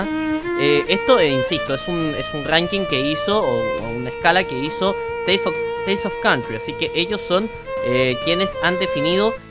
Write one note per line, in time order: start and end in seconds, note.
0.02 0.43 D#4
0.43 0.85 F4
0.85 1.27 A#4
1.27 1.48 C5
1.49 1.68 D5
1.68 2.53 D#5
2.58 3.40 D5
3.40 3.81 C5
3.81 7.64 A#4
7.65 8.07 C5
8.10 8.52 D5
8.52 9.37 C5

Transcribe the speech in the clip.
¿ah? Eh, esto, eh, insisto, es un, es un ranking que hizo, o, una escala que hizo Taste of, Taste of Country. Así que ellos son quienes han definido